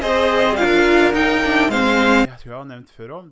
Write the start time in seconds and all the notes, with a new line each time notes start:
0.00 C4 G#4 C5 D#5
0.56 D4 F4 A#4 F5
1.13 D#4 G5
1.44 D4
1.68 G#3 C4 C5 F5